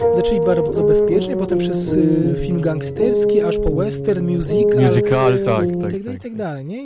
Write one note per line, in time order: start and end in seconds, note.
0.00 0.73 A#3
0.74 1.11 G#3
1.11 1.48 F#3
1.48 1.86 F3
1.87 2.22 D#3
2.22 2.96 C#3
2.98 3.70 G#3
3.70 4.44 C#3
4.48 5.20 G#3
5.20 5.56 G3
5.56 5.93 F3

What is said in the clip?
zaczęli bardzo bezpiecznie, potem przez y, film gangsterski, aż po western, musical, Musical, tak, tak. i tak dalej, i tak, tak dalej, nie?